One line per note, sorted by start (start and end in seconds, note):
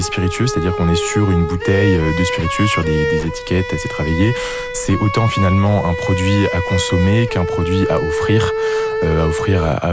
0.00 1.61 G#4
1.61 2.00 A#4
2.00 2.41 B4
2.43 2.82 C#5
2.82 3.23 A#4
3.26 4.88 B4
4.89 5.67 C#5
5.67 7.28 B4
7.28 9.71 A4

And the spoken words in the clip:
spiritueux, c'est-à-dire qu'on est sur une bouteille de spiritueux sur des, des étiquettes assez travaillées. C'est autant finalement un produit à consommer qu'un produit à offrir, euh, à offrir à, à